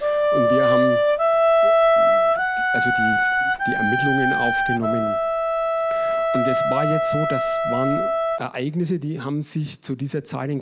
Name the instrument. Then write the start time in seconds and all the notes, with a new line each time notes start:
clarinet
0.00 D5
1.18 E5
2.36 F#5
3.58 G5
4.81 E5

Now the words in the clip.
und wir haben also die, die Ermittlungen aufgenommen. Und es war jetzt so, das waren Ereignisse, die haben sich zu dieser Zeit in